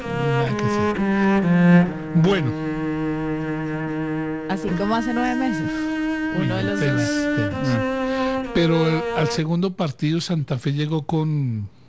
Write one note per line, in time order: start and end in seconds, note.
0.00 0.47 A#3
0.48 0.95 G#3
0.97 1.42 G3
1.42 1.86 F3
1.86 4.67 D#3
4.70 6.58 D#4
6.60 7.51 D4
7.51 8.45 C4
8.45 9.37 A#3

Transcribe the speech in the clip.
No hay nada que hacer. Bueno, Así como hace nueve meses. Uno de los tenaz, dos. tenaz. Mm. Pero al, al segundo partido Santa Fe llegó con,